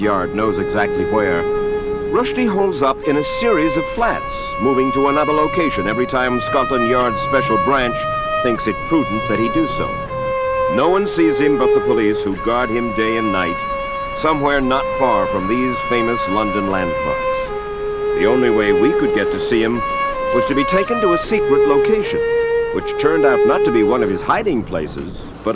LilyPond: \new Staff \with { instrumentName = "viola" } { \time 4/4 \tempo 4 = 79 gis'1 | c''4~ c''16 cis''2~ cis''8.~ | cis''16 dis''4 cis''4 dis''4 cis''8.~ | cis''4~ cis''16 c''4 gis'4.~ gis'16~ |
gis'16 cis''2. c''8.~ | c''16 cis''4.~ cis''16 c''4 gis'4~ | gis'2 cis''8 c''8 cis''8 dis''8 | gis'4 ais'4 gis'2 | }